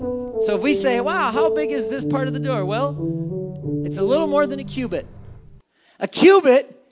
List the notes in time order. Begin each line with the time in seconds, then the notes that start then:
0.00 B3
0.33 A3
0.65 G3
1.32 A3
1.98 D3
2.98 E3
3.28 F#3
3.64 D3
3.95 G3